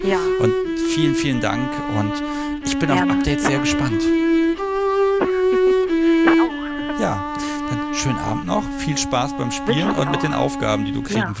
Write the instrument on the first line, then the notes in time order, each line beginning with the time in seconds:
viola
0.00 F#4
0.65 E4
1.30 D4
2.61 C#4
3.26 D4
3.90 E4
4.57 G4
5.20 F#4
5.88 E4
6.48 D4
8.46 C#4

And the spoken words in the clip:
Ja. Und vielen, vielen Dank. Und ich bin Gerne. auf Updates sehr gespannt. Ich auch. Ja, dann schönen Abend noch. Viel Spaß beim Spielen und auch. mit den Aufgaben, die du kriegen ja.